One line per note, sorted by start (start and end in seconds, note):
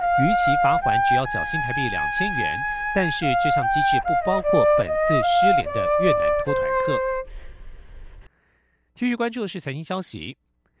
0.00 0.81 F5
0.81 1.21 G5
1.24 3.22 G#5
3.22 3.61 F5
3.61 4.01 G5
4.04 4.21 F5
4.21 4.41 D#5
4.43 4.83 D5
4.85 5.22 D#5
5.22 5.62 F5
5.64 6.45 D5
6.46 7.26 C5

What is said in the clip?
逾期罚款只要缴新台币两千元。但是这项机制不包括本次失联的越南脱团客。继续关注的是财经消息。